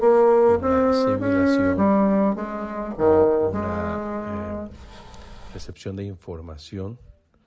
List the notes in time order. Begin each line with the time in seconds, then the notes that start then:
0.00 A#3
0.61 C4
1.19 C#4
1.76 G3
2.35 G#3
2.98 D#3
3.52 G#3